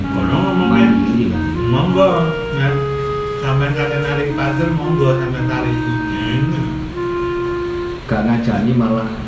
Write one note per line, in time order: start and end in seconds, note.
0.00 1.30 C#4
1.30 1.54 D#4
1.54 1.81 F4
1.84 2.08 C#4
2.08 2.62 A#4
2.63 3.71 G#4
3.72 4.26 A#4
4.26 4.79 D#4
4.79 5.33 F4
5.33 6.93 D#4
6.93 8.00 F4